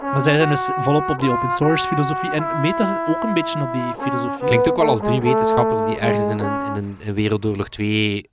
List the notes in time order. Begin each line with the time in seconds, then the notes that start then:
0.00 C#4
0.39 F#4
1.21 F4
1.61 F#4
2.38 E4
3.99 C#4
4.39 B3
4.78 A3
5.01 G#3
5.22 A3
5.99 G#3
6.40 C#4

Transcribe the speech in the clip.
Maar zij zijn dus volop op die open source filosofie. En Meta zit ook een beetje op die filosofie. Klinkt ook wel als drie wetenschappers die ergens in een, in een, in Wereldoorlog 2